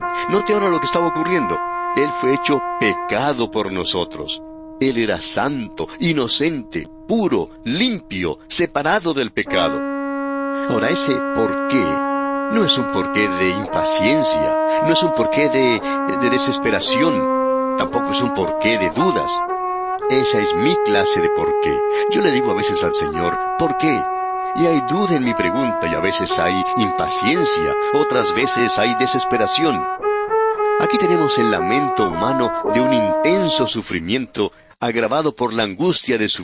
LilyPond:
\new Staff \with { instrumentName = "trombone" } { \time 4/4 \tempo 4 = 57 f'2. dis'4~ | dis'1~ | dis'4 cis'2.~ | cis'4 dis'2 cis'4 |
c'4 cis'8 dis'8 f'8 fis'8 gis'4~ | gis'2 fis'2 | e'4 fis'4 gis'4 fis'4~ | fis'8 gis'16 a'16 gis'4 fis'8 e'8 dis'4 | }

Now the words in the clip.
Note ahora lo que estaba ocurriendo. Él fue hecho pecado por nosotros. Él era santo, inocente, puro, limpio, separado del pecado. Ahora ese por qué no es un porqué de impaciencia, no es un porqué de, de desesperación, tampoco es un porqué de dudas. Esa es mi clase de porqué. Yo le digo a veces al Señor, ¿por qué? Y hay duda en mi pregunta y a veces hay impaciencia, otras veces hay desesperación. Aquí tenemos el lamento humano de un intenso sufrimiento agravado por la angustia de su